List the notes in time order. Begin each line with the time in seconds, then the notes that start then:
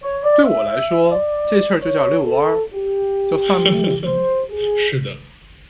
0.01 C#5
0.23 D5
0.44 E5
1.11 D5
1.79 C#5
2.23 A4
2.72 G4
4.03 C5
4.49 G#4